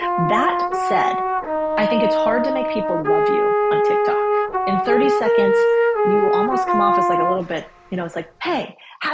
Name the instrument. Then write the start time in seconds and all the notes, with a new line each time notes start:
trombone
0.00 F4
0.71 F#4
1.44 D#4
3.04 G#4
4.52 F#4
4.86 G#4
5.23 A#4
5.95 G#4
6.50 F#4
6.67 F4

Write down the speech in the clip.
That said, I think it's hard to make people love you on TikTok. In 30 seconds, you almost come off as like a little bit you know, it's like, hey, how